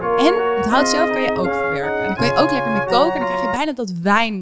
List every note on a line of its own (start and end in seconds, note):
0.00 0.70 A#3
0.00 0.36 F4
0.00 0.73 A#4
0.00 0.69 C#5
0.37 0.73 F#4
0.69 1.42 C4
0.69 1.09 F4
0.69 1.41 D#5
0.76 2.16 G#4
1.09 1.45 D#4
1.43 2.14 C#4
1.43 1.81 C#4
1.43 1.79 F5
1.81 2.17 D#4
1.81 2.16 F#5
2.16 2.88 C#3
2.16 2.86 F4
2.16 3.56 C#5
2.16 2.87 G#5
2.86 3.56 F#3
2.86 3.20 F#4
2.86 3.56 A#5
3.20 3.56 F4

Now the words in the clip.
En het hout zelf kan je ook verwerken. En dan kan je ook lekker mee koken. En dan krijg je bijna dat